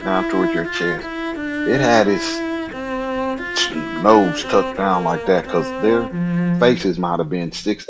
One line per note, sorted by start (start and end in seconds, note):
0.00 0.65 E4
0.65 0.99 F4
1.02 1.35 E4
1.35 2.02 D4
2.02 2.71 E4
2.72 3.38 C4
3.38 3.72 F4
3.73 4.06 E4
4.06 4.40 D4
4.43 4.75 C4
4.75 5.44 A#3
5.45 6.11 C4
6.11 6.79 F3